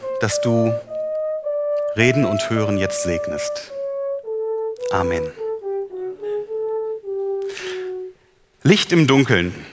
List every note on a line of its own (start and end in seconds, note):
0.00 0.28 C5
0.29 0.85 D5
0.87 1.42 D#5
1.42 1.98 D5
1.98 2.53 E5
2.53 3.66 D5
3.67 4.23 C#5
4.23 4.78 A4
4.78 5.34 B4
5.36 5.61 A4
5.61 5.89 G4
5.90 6.18 F#4
6.18 6.46 G#4
6.47 7.03 A4
7.03 7.59 G4
7.59 8.15 F#4